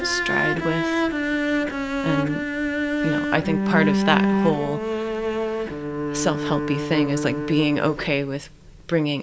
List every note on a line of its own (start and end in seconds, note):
0.00 0.57 F4
0.60 1.11 E4
1.11 1.67 D4
1.70 2.27 C#4
2.27 3.41 D4
3.44 4.53 G3
4.53 5.66 A3
5.70 7.96 D3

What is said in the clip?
stride with. And, you know, I think part of that whole self helpy thing is like being okay with bringing